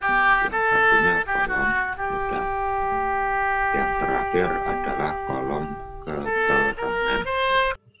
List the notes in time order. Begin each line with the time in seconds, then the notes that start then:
0.01 G4
0.51 A4
1.26 G4
1.48 F#4
1.96 G4
6.23 A4
6.77 A#4
7.25 C5